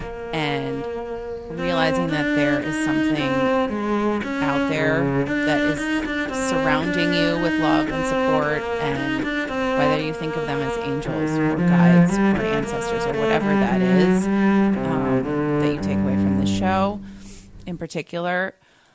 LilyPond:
\new Staff \with { instrumentName = "cello" } { \time 4/4 \tempo 4 = 114 ais2. c'4 | d'4 dis'4 c'4 gis4 | cis'4 cis4 d'4 dis'8 d'8 | c'4 d'4 dis'4 c'4 |
ais4 dis'8 d'8 c'4 ais4~ | ais4 dis4 f4 g8 a8 | ais4 a8 g8 fis4 g4 | c4 d4 g,2 | }